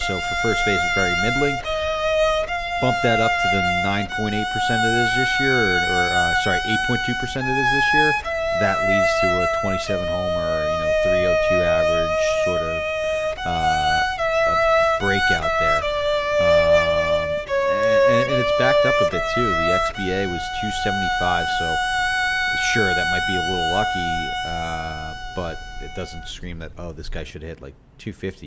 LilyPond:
\new Staff \with { instrumentName = "violin" } { \time 4/4 \tempo 4 = 73 f''2 dis''4 f''4~ | f''4 fis''2.~ | fis''4 gis''4 e''2 | dis''1~ |
dis''16 fis''4 e''4 fis''8 e''8 d''8.~ | d''4~ d''16 cis''4 d''4 e''8.~ | e''16 fis''2.~ fis''8.~ | fis''1 | }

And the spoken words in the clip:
So for first base, very middling. Bump that up to the 9.8% of this this year, or, or uh, sorry, 8.2% of this this year. That leads to a 27 homer, you know, 302 average sort of uh, a breakout there. Um, and, and it's backed up a bit too. The XBA was 275, so sure that might be a little lucky, uh, but it doesn't scream that oh this guy should hit like 250.